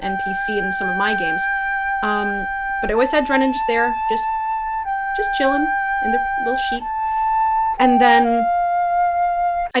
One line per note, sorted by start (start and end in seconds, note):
0.00 2.90 G5
2.94 4.84 A5
4.84 6.78 G5
6.79 7.76 A5
7.77 8.23 G5
8.23 9.69 F5